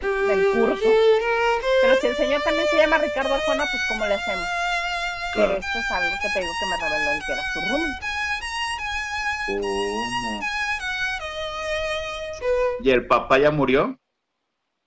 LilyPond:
\new Staff \with { instrumentName = "violin" } { \time 4/4 \tempo 4 = 150 g'2 a'4 ais'4 | c''4 d''2. | dis''4 fis''4 f''2~ | f''2 g''4. gis''8 |
ais''4 gis''4 fis''2 | gis''4 ais''4 gis''2 | ais''2 gis''4 fis''4 | dis''2. b'4 | }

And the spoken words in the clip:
el, curso. Pero si el señor también se llama Ricardo Arjona, pues ¿cómo le hacemos? Pero esto es algo que te digo que me reveló el que era su roomie. ¿Cómo? ¿Y el papá ya murió?